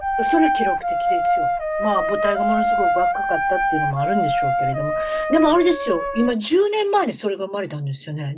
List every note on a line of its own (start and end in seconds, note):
0.00 0.79 G5
0.81 1.59 F5
1.59 2.34 D#5
2.34 3.13 F5
3.13 3.92 G5
3.95 4.73 F5
4.73 5.52 D#5
5.54 6.33 C#5